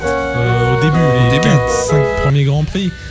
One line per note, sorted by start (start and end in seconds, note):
0.00 0.42 A#3
0.00 0.46 C#4
0.00 0.47 C#5
0.00 0.93 F#5
0.42 0.89 F#3
0.42 1.87 F#4
0.49 0.93 A#4
0.92 1.62 B3
0.92 2.30 B4
0.92 1.87 D#5
1.67 1.87 A#3
1.87 2.30 G#3
1.87 2.30 G#4
1.87 2.30 E5